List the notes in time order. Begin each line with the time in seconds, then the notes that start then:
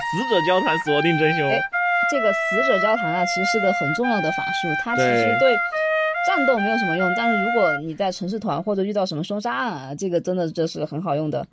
0.00 A#5
0.85 G5
1.72 F5
2.13 E5
2.95 F5
4.02 G5
4.87 F5
5.72 D#5
6.14 F5
6.57 G5
6.99 F5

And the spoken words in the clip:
死者交谈锁定真凶。这个死者交谈啊，其实是个很重要的法术，它其实对战斗没有什么用，但是如果你在城市团或者遇到什么凶杀案啊，这个真的就是很好用的。